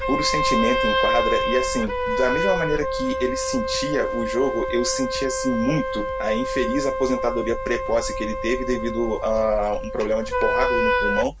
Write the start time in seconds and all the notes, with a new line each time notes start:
0.00 C5
1.87 B4
2.80 C5
10.30 B4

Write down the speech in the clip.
puro sentimento em quadra e assim, da mesma maneira que ele sentia o jogo, eu sentia assim muito a infeliz aposentadoria precoce que ele teve devido a um problema de coágulo no pulmão,